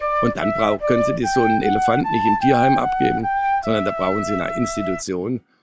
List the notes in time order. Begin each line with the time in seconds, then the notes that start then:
0.00 D5
0.39 E5
0.80 D5
1.22 G5
1.61 F#5
2.03 A5
2.41 G5
2.80 F#5
3.22 G5
3.62 E5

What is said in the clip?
Und dann brauch, können sie die so einen Elefant nicht im Tierheim abgeben, sondern da brauchen sie eine Institution.